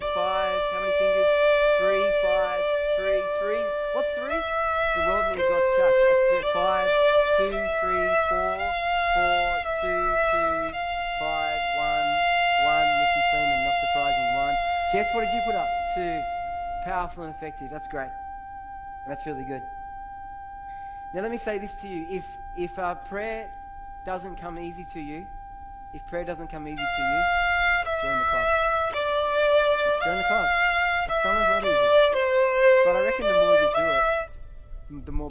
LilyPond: \new Staff \with { instrumentName = "violin" } { \time 4/4 \tempo 4 = 56 d''1 | e''4 c''4 d''4 e''4 | f''4 e''4 f''2~ | f''1 |
g''1~ | g''1~ | g''4 f''4 e''4 d''4 | f''4 e''8 d''8 c''4 d''8 e''8 | }